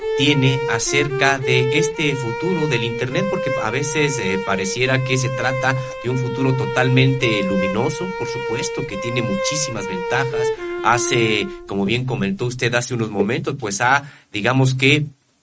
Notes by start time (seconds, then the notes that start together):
0.00 A4
0.26 A#4
0.86 F4
1.08 G4
1.41 A4
1.93 A#4
3.09 C5
3.65 A#4
4.81 C5
6.06 A#4
7.19 C5
7.75 A#4
8.90 C5
9.76 A#4
10.31 A4
10.57 F4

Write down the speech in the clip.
tiene acerca de este futuro del Internet, porque a veces eh, pareciera que se trata de un futuro totalmente luminoso, por supuesto, que tiene muchísimas ventajas. Hace, como bien comentó usted hace unos momentos, pues ha, digamos que,